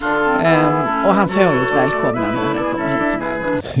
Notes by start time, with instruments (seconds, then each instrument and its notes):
0.00 bassoon D3, clarinet D4, oboe F4, flute A4
0.25 clarinet C4
0.43 bassoon E3, clarinet B3, oboe E4, flute G#4
0.84 bassoon A3, clarinet C#4, flute A4
1.05 bassoon G#3, flute B4
1.27 bassoon F#3, clarinet F#4, oboe A4, flute C#5
1.49 bassoon E3
1.69 bassoon D3, flute D5
1.91 bassoon A3
2.12 bassoon G#3, clarinet E4, oboe B4, flute E5
2.34 bassoon A3, flute C#5
2.53 bassoon B3, oboe A4, flute D5
2.63 oboe G#4
2.76 bassoon C#4, oboe A4, flute E5
2.98 bassoon D4
3.19 bassoon E4, oboe G#4, flute B4
3.40 bassoon E3, clarinet D4